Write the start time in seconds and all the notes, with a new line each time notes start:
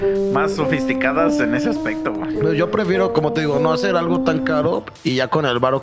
0.00 G3
0.60 C4
1.17 D4
1.75 D#4
2.34 G#3
2.93 A#3
3.52 B3
4.07 C4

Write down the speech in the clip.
más sofisticadas en ese aspecto, güey. Yo prefiero, como te digo, no hacer algo tan caro y ya con el varo